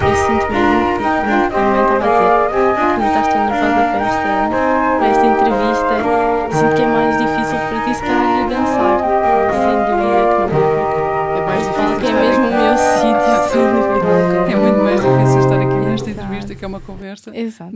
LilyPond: <<
  \new Staff \with { instrumentName = "flute" } { \time 4/4 \tempo 4 = 120 dis''4 ais''4 g''4 dis''4 | f''4 gis''4 g''4 f''4 | g''4 gis''4 g''4 f''4~ | f''4 g''2~ g''8 gis''8 |
ais''4 gis''4 g''4 f''4~ | f''4 dis''2. | gis''4 g''4 f''4 dis''8 d''8 | dis''4 d''4 c''2 | }
  \new Staff \with { instrumentName = "flute" } { \time 4/4 ais'2. c''4 | d''4 dis''4 ais'2~ | ais'4 c''4 g'4 c''4 | ais'1~ |
ais'4 c''8 d''8 dis''2 | d''4 ais'2. | c''4 d''8 dis''8 d''4 c''4~ | c''4 b'4 g'2 | }
  \new Staff \with { instrumentName = "saxophone" } { \time 4/4 g'4 f'4 dis'8 f'8 g'4 | gis'4 g'8 f'8 dis'4 ais4 | dis'1 | d'4 dis'2. |
f'4 dis'8 f'8 g'4 c'8. f'16~ | f'4 g'2. | dis'4 d'2 g'4 | gis'8 f'8 d'8 dis'16 f'16 dis'2 | }
  \new Staff \with { instrumentName = "double bass" } { \time 4/4 dis'4 d'4 dis'8 d'8 c'4 | ais4 c'8 d'8 dis'4 d'4 | dis'4 c'4 ais4 gis4 | ais4 dis2 dis'4 |
d'4 c'4. ais8 gis4 | ais4 dis2 dis'8 d'8 | c'4 b2 c'4 | f4 g4 c2 | }
>>